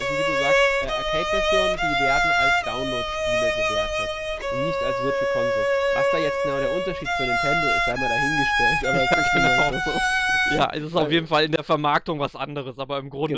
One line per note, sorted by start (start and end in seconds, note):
0.00 0.86 C#5
0.88 1.76 D#5
1.77 2.63 F5
2.63 4.39 D#5
4.41 7.04 C#5
7.04 7.92 F5
7.95 8.83 G#5
8.83 9.71 F5
9.71 10.60 F#5